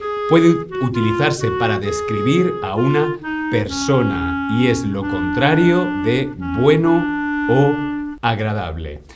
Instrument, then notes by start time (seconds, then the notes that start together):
clarinet
0.00 G#4
0.68 F#4
0.91 F4
1.37 F#4
1.81 G#4
2.73 F4
3.19 D#4
3.67 C#4
4.99 D4
6.37 C#4
6.80 D4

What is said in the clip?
Puede utilizarse para describir a una persona y es lo contrario de bueno o agradable.